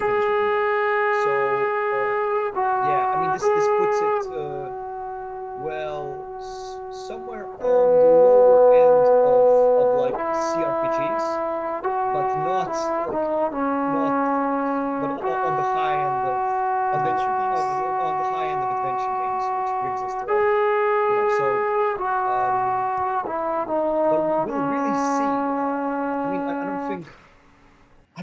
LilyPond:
\new Staff \with { instrumentName = "trombone" } { \time 4/4 \tempo 4 = 71 gis'2. fis'4 | gis'4 fis'2.~ | fis'4 b2. | e'2 fis'4 e'8 dis'8 |
cis'2 fis'2~ | fis'1 | gis'2 fis'4. e'8 | dis'4 cis'2. | }